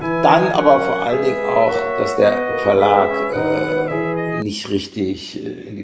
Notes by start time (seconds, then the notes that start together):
0.00 E3 E4 B4 G#5
0.29 D#4
0.52 F#3 C#4 A#4 F#5
1.08 G#3 G#4 B4 E5
1.67 A#3 F#4 C#5
2.20 B3 B4 D#5
2.49 A#3
2.66 B3
2.76 G#3 B3 E5
3.08 C#4
3.32 D#3 D#4 F#5
3.64 B3
3.87 E3 G#4 E5
4.16 D#5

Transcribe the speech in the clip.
dann aber vor allen Dingen auch, dass der Verlag äh, nicht richtig äh, in die